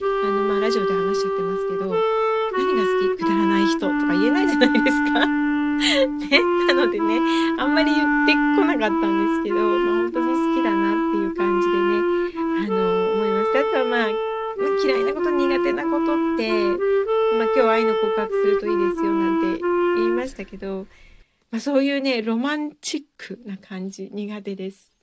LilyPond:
\new Staff \with { instrumentName = "clarinet" } { \time 4/4 \tempo 4 = 95 g'2. a'4 | fis'4 e'4 d'2~ | d'2 f'4 e'4 | d'2 e'4 f'4 |
e'2 f'4. e'8 | a'2. g'4 | f'4 e'4 f'8 g'8 a'4~ | a'4 g'8 f'8 e'4 f'4 | }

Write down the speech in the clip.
あのまあラジオで話しちゃってますけど何が好き？くだらない人とか言えないじゃないですか。ね、のでねあんまり言ってこなかったんですけど、まあ、本当に好きだなっていう感じでねあの思います。あとはまあ、まあ、嫌いなこと苦手なことってまあ、今日愛の告白するといいですよなんて言いましたけど、まあ、そういうねロマンチックな感じ苦手です。